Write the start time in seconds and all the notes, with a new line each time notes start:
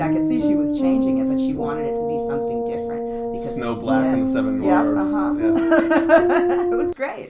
0.00 D#4
0.40 D4
0.78 C4
1.58 A#3
3.86 C4
4.62 D4
5.39 E4
6.17 F4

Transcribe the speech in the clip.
I could see she was changing it, but she wanted it to be something different. Because Snow Black and the Yes. Seven Yeah, Dwarfs. uh-huh. Yeah. it was great.